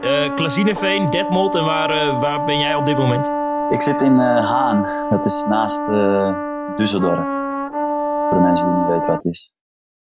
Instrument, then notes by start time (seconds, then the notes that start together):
trombone
0.00 C#4
0.77 D4
6.98 C#4
7.71 D4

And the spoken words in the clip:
Eh Klazineveen, Detmold en waar, eh, waar ben jij op dit moment? Ik zit in eh, Haan. Dat is naast eh Düsseldorf. Voor de mensen die niet weten wat het is.